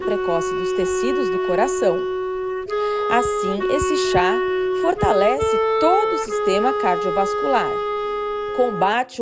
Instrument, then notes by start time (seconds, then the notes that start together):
clarinet
0.00 F#4
2.67 G#4
3.57 F#4
4.95 G#4
5.36 A4
6.27 G#4